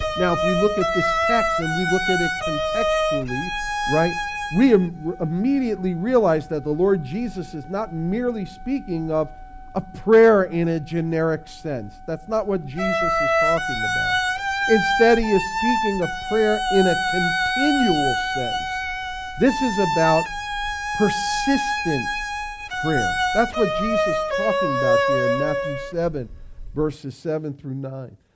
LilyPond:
\new Staff \with { instrumentName = "violin" } { \time 4/4 \tempo 4 = 74 dis''4 e''4 fis''4 dis''4 | gis''2 fis''2~ | fis''1~ | fis''2.~ fis''8. e''16~ |
e''8. fis''4 g''4 a''4 fis''16~ | fis''1 | a''4 gis''2. | fis''4 dis''4 cis''2 | }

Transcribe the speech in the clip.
Now, if we look at this text and we look at it contextually, right, we immediately realize that the Lord Jesus is not merely speaking of a prayer in a generic sense. That's not what Jesus is talking about. Instead, he is speaking of prayer in a continual sense. This is about persistent prayer. That's what Jesus is talking about here in Matthew 7, verses 7 through 9.